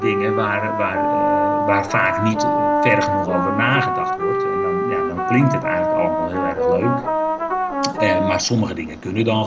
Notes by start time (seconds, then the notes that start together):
0.00 G4
0.47 E4
0.92 D4
1.87 E4
2.34 D4
3.29 C#4
3.73 F#4
4.19 G4
5.16 F#4
5.39 E4
5.62 D#4
6.31 C#4
6.56 B3
6.79 C#4
7.04 D#4
7.38 E4
7.49 F#4
7.70 C#4
7.96 D#4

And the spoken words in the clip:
dingen waar, waar, waar vaak niet ver genoeg over nagedacht wordt. En dan, ja, dan klinkt het eigenlijk allemaal heel erg leuk. Maar sommige dingen kunnen dan